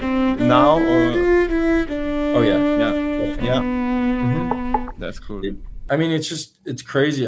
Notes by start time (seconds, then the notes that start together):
0.00 C4
0.38 D4
0.74 E4
1.12 F4
1.49 E4
1.88 D4
3.39 B3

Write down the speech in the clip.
now or Oh yeah, yeah definitely. yeah hmm that's cool I mean, it's just it's crazy.